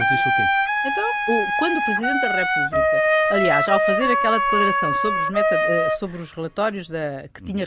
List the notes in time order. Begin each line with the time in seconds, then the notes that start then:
0.00 G5
0.66 G#5
2.02 F#5
2.72 D#5
3.33 E5
3.67 D#5
4.00 C#5
5.33 D#5